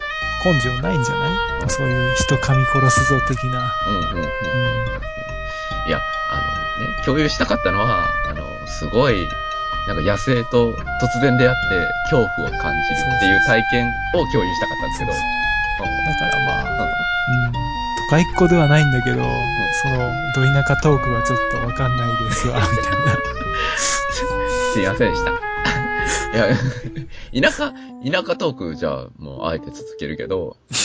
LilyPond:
\new Staff \with { instrumentName = "oboe" } { \time 4/4 \tempo 4 = 72 dis''4 ais'4 c''4 d''4 | dis''4 c''4 dis''2~ | dis''4 d''4 dis''2~ | dis''4 f''2 g''4~ |
g''4 ais''4 gis''4 g''4 | f''4 ais''4 fis''4 gis''4 | f''4 cis''4 dis''4 cis''4 | dis''8 cis''8 b'4 ais'8 gis'4. | }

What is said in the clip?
根性ないんじゃない、うん。そういう人噛み殺すぞ的な。いや、あのね、共有したかったのは、あの、すごい、なんか野生と突然出会って恐怖を感じるっていう体験を共有したかったんですけど。そううんだからまあ、うんうん、都会っ子ではないんだけど、うんその、ど田舎トークはちょっとわかんないですわ、みたいな。すいませんでした。いや、田舎、田舎トークじゃあもうあえて続けるけど、